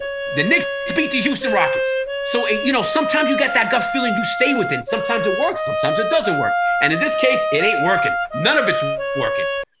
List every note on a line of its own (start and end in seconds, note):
0.00 1.37 C#5
1.40 2.06 C5
2.06 2.75 C#5
2.78 3.45 D#5
3.45 4.83 F5
4.86 5.53 C#5
5.53 6.22 D#5
6.22 6.91 F5
6.91 7.58 D#5
7.58 8.27 F5
8.29 8.97 D#5
8.97 9.64 C#5